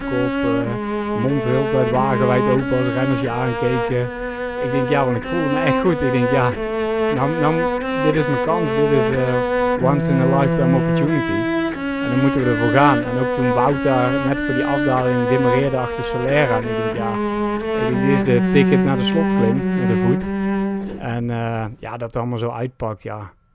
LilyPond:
\new Staff \with { instrumentName = "cello" } { \time 4/4 \tempo 4 = 92 cis'4 gis4 a4 gis4 | cis'4 ais4 b2 | c'4 b4 a4 b4 | c'8 b8 a4 b4 e4~ |
e4 e'4 cis'4 d'4 | b4 cis'4 d'4 b4 | ais4 b8 a8 gis4 a8 g8 | fis4 g4 fis4 g4 | }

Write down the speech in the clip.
kop. Uh, mond de hele tijd wagenwijd open als renners je aankeken. Ik denk, ja, want ik voelde me echt goed. Ik denk, ja, nou, nou dit is mijn kans. Dit is uh, once in a lifetime opportunity. En dan moeten we ervoor gaan. En ook toen Wouter net voor die afdaling demereerde achter Solera. En ik denk, ja, ik denk, dit is de ticket naar de slotklim, naar de voet. En uh, ja, dat allemaal zo uitpakt, ja.